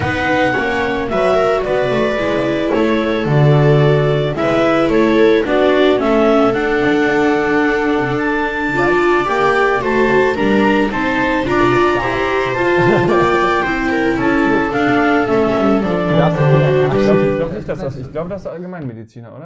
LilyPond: <<
  \new Staff \with { instrumentName = "clarinet" } { \time 4/4 \tempo 4 = 110 fis''2 e''4 d''4~ | d''4 cis''4 d''2 | e''4 cis''4 d''4 e''4 | fis''2. a''4~ |
a''4 g''4 a''4 ais''4 | a''4 ais''2 a''4 | g''2 a''4 f''4 | e''4 d''4 c''4 b'4 | }
  \new Staff \with { instrumentName = "viola" } { \time 4/4 b'4 cis''4 b'8 ais'8 b'4~ | b'4 a'2. | b'4 a'4 fis'4 a'4~ | a'1 |
d''2 c''4 ais'4 | c''4 d''4 c''2 | d''4 c''8 ais'8 a'2~ | a'2 g'8 fis'8 g'4 | }
  \new Staff \with { instrumentName = "viola" } { \time 4/4 dis'4 cis'4 fis'2 | e'2 fis'2 | e'2 d'4 cis'4 | d'1 |
f'4 g'4 fis'4 d'4 | dis'4 f'4 g'4 f'4~ | f'4 e'2 d'4 | cis'4 d'2. | }
  \new Staff \with { instrumentName = "double bass" } { \time 4/4 b4 ais4 fis4 b8 a8 | gis4 a4 d2 | gis4 a4 b4 a4 | d'1~ |
d'4 ais4 a4 g4 | c'4 d'4 e'4 f'4 | ais4 c'4 cis'4 d'4 | a8 g8 f8 e8 d4 g4 | }
>>